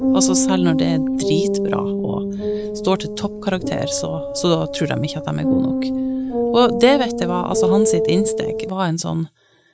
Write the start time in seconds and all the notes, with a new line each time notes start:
0.00 C4
1.19 G3
2.38 G#3
3.63 C#4
5.41 C4
6.30 A#3
7.51 A3